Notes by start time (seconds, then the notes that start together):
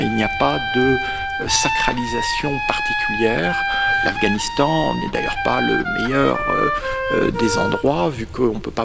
0.00 G5
1.46 A5
1.96 A#5
2.43 G#5
3.42 G5
4.14 G#5
4.37 A#5
5.13 G#5
5.35 G5
5.84 F5
6.09 D#5
6.33 D5
6.81 C5
7.33 A#4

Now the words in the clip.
Il n'y a pas de sacralisation particulière. L'Afghanistan n'est d'ailleurs pas le meilleur euh, euh, des endroits, vu qu'on ne peut pas